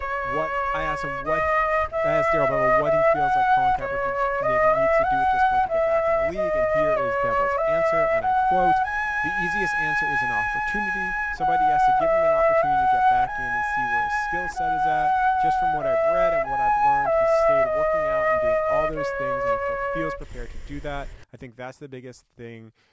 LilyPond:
\new Staff \with { instrumentName = "flute" } { \time 4/4 \tempo 4 = 95 cis''2 dis''4 e''4 | dis''8 e''8 fis''4 cis''4 dis''8 e''8 | fis''4 e''4 dis''4 cis''4 | e''4 fis''4 gis''2~ |
gis''2 fis''4 e''4 | fis''4 gis''2 fis''4~ | fis''4 e''4 gis''4 e''4 | dis''2 cis''2 | }